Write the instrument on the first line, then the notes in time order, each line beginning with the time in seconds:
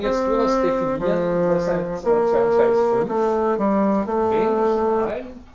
bassoon
0.02 C4
0.99 F3
2.04 A#3
3.08 A3
3.58 G3
4.06 A3